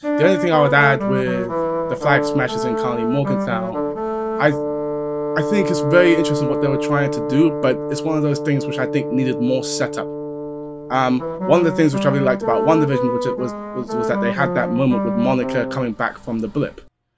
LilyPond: \new Staff \with { instrumentName = "bassoon" } { \time 4/4 \tempo 4 = 121 d'4 b8 a8 g8 fis8 e4 | d4 a4. g8 fis8 d8 | a4 d2.~ | d1~ |
d1~ | d2~ d8 e8 fis4 | g4 a4 b4 gis4 | a8 g8 f4 g4 c4 | }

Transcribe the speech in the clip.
The only thing I would add with the flag smashers in Karli Morgenthau, I, I think it's very interesting what they were trying to do, but it's one of those things which I think needed more setup. Um, one of the things which I really liked about WandaVision, which it was, was was that they had that moment with Monica coming back from the blip,